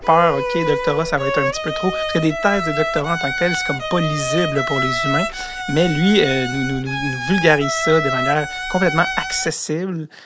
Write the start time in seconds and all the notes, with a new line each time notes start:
0.03 B4
1.17 C#5
1.53 D#5
2.29 E5
3.03 F#5
3.79 D#5
4.55 E5
5.32 F#5
6.86 G#5
7.60 E5
8.35 F#5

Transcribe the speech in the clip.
peur. OK, doctorat, ça va être un petit peu trop. Parce que des thèses de doctorat en tant que telles, c'est comme pas lisible pour les humains. Mais lui, euh, nous, nous, nous, nous, vulgarise ça de manière complètement accessible